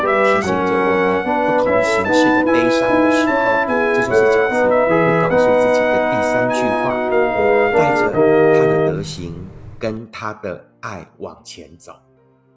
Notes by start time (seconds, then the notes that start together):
0.00 G3 G4 B4 E5
0.41 F#3 C#4 A#4 F#5
1.24 B3 D4 B4
1.65 C#4 E4 E5
1.85 A4
2.04 B3 D#4 B4 A5
2.44 E4 G#5
2.89 D#4
3.26 C#4 C#5 A5
3.67 B3 G#4 G#5
4.07 A3 C#5 F#5
4.47 B3 D#4 B4
4.69 E5
4.86 E3 G#4
5.30 B3 D#4 F#5
6.49 F#4 G#5
6.70 F4
6.90 F#4 F#5
7.10 A#3 F5
7.32 G#3 B4
7.71 A#3 D4 A#4
7.93 G#4
8.13 D#3 A#3 G4 D#5